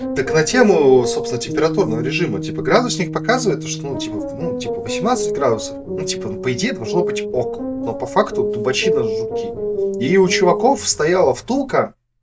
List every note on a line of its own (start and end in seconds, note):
0.00 0.24 C4
0.26 0.50 A#3
0.51 0.98 G#3
0.98 1.44 A#3
1.44 3.88 D#3
3.93 4.18 D#4
4.18 4.40 C#4
4.40 4.64 B3
4.65 4.86 A#3
4.86 5.10 B3
5.13 5.37 G#3
5.37 5.85 C#4
5.87 6.84 F#3
6.84 7.32 G#3
7.34 7.58 A#3
7.58 7.80 C4
7.80 8.29 C#4
8.29 8.78 G#3
8.81 9.30 A3
9.30 9.55 A#3
9.55 9.74 G#3
9.74 10.23 G3
10.25 10.74 G#3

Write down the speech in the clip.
Так на тему, собственно, температурного режима, типа, градусник показывает, что, ну, типа, ну, типа, 18 градусов. Ну, типа, по идее, должно быть ок. Но по факту дубачина жуткий. И у чуваков стояла втулка,